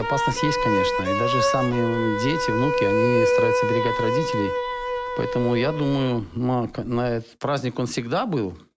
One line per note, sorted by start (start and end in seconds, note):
0.00 0.34 A#4
0.35 1.04 B4
1.04 1.71 C#5
1.71 6.19 B4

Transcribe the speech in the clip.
Опасность есть, конечно. И даже самые дети, внуки, они стараются берегать родителей. Поэтому я думаю, на, на этот праздник он всегда был